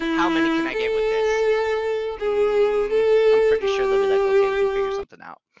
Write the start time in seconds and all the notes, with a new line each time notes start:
0.00 E4
0.73 A4
2.19 G#4
2.89 A4
3.61 G4